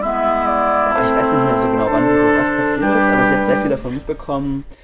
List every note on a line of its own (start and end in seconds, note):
0.00 0.94 G#3
0.00 0.95 B3
0.00 1.85 E4
0.00 0.46 E5
0.46 0.92 D5
0.94 1.86 A3
0.94 1.87 C4
0.94 2.78 C5
1.85 2.79 D3
1.85 3.74 D4
1.85 2.78 A4
2.80 3.72 G3
2.80 3.73 G4
2.80 3.74 B4